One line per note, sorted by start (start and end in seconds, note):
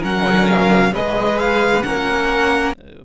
0.00 0.93 F#3
0.00 0.92 C#4
0.00 0.91 A#4
0.00 0.48 F#5
0.48 0.93 F5
0.93 1.84 G#3
0.93 1.83 G#4
0.93 1.85 B4
0.93 1.38 D#5
1.38 1.82 F5
1.82 2.74 A#3
1.82 2.74 C#4
1.82 2.74 A#4
1.82 2.73 F#5